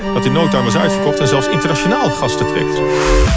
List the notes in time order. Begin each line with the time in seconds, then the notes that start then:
0.00 G3 G4 D5 A#5
1.08 D4 A5
2.18 D3 F#4
2.74 C5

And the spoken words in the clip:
dat in no time was uitverkocht en zelfs internationaal gasten trekt.